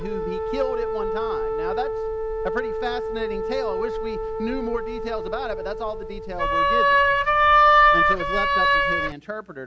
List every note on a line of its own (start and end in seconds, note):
0.00 6.36 A4
6.38 7.25 C#5
7.25 8.16 D5
8.18 9.09 C#5